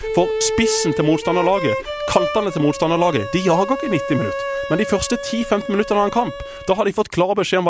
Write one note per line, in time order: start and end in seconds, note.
0.01 1.21 A4
1.21 1.52 A#4
1.52 1.83 C5
1.85 2.47 D5
2.47 6.79 C#5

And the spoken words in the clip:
For spissen til motstanderlaget, kantene til motstanderlaget, de jager ikke 90 minutter. Men de første 10-15 minuttene av en kamp, da har de fått klar beskjed om